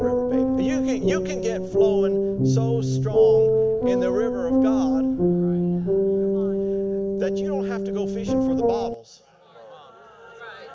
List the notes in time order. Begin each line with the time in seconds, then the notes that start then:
0.00 B3
0.30 C4
1.03 F#3
1.73 G3
2.38 C3
3.13 A3
3.81 B3
4.49 C4
5.18 F3
5.86 G3
8.27 C4
8.60 A#3